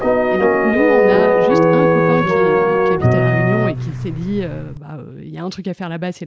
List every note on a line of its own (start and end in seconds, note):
0.00 0.39 B3
0.00 0.39 D#4
0.00 0.76 F#4
0.00 1.49 D#5
0.39 0.72 A#3
0.39 0.75 C#4
0.72 1.10 G#3
0.72 2.25 B3
0.72 2.25 G#4
1.12 1.50 F#3
1.49 2.23 E3
1.49 2.99 C#5
2.23 2.98 F#3
2.23 2.99 A#3
2.23 3.75 F#4
2.99 3.77 B2
2.99 3.74 F#3
2.99 3.75 D#5